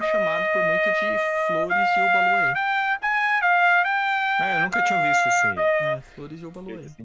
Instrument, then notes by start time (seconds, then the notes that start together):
trumpet
0.00 D#5
1.69 F5
2.54 G5
3.01 G#5
3.41 F5
3.84 G5
4.71 F5
5.56 D#5